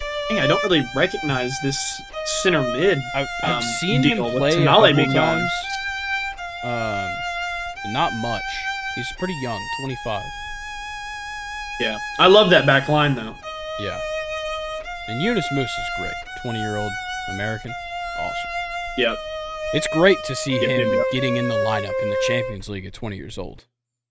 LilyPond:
\new Staff \with { instrumentName = "violin" } { \time 4/4 \tempo 4 = 85 d''4 g''2 dis''4 | f''2 dis''4 f''4 | g''4 f''2 g''4~ | g''4 ais''4 gis''2~ |
gis''2. dis''4~ | dis''4 f''2 fis''4~ | fis''4 f''2 dis''4~ | dis''4 c''4 cis''4 c''4 | }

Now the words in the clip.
dang, I don't really recognize this center mid. I've, I've um, seen him play a couple being gone. times. Um, not much. He's pretty young, twenty five. Yeah, I love that back line though. Yeah. And Yunus Musah is great. 20 year old American. Awesome. Yep. It's great to see Yep, yep, him yep. getting in the lineup in the Champions League at 20 years old.